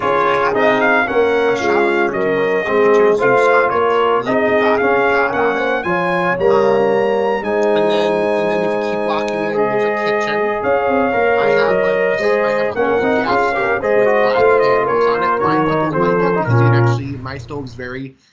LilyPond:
<<
  \new Staff \with { instrumentName = "trumpet" } { \time 4/4 \tempo 4 = 113 cis''4 dis''8 f''8 fis''4 f''4 | dis''2 f''4 cis''4 | dis''4 f''4 fis''4 gis''4 | ais''2 gis''2~ |
gis''2 dis''2 | f''2 dis''2 | fis''4 f''4 dis''4 f''8 dis''8 | cis''8 c''8 cis''4 c''4 ais'4 | }
  \new Staff \with { instrumentName = "horn" } { \time 4/4 gis'2 ais'4 f'4 | ais'4 gis'4 c''4 ais'4 | gis'2 ais'8 c''8 cis''4~ | cis''2 c''2~ |
c''1 | cis''2. c''4 | ais'4 gis'8 ais'8 c''2 | ais'2 a'4 f'4 | }
  \new Staff \with { instrumentName = "trombone" } { \time 4/4 f'4 dis'4 cis'2~ | cis'4 c'4 f'2 | dis'4 cis'2 f'4 | ais2 dis'2~ |
dis'2 gis'2~ | gis'4 ais'2 gis'4 | cis'8 dis'8 f'8 g'8 gis'8 fis'8 f'4~ | f'4 fis'8 dis'8 c'8 cis'16 dis'16 cis'4 | }
  \new Staff \with { instrumentName = "tuba" } { \time 4/4 cis'4 c'4 ais4 gis4 | fis4 gis4 a4 ais4 | c'4 cis'4 ais4 f4 | g2 gis2~ |
gis1 | cis'8 c'8 ais8 gis8 fis4 gis4 | ais8 c'8 cis'4 gis4 a4 | ais4 dis4 f4 ais,4 | }
>>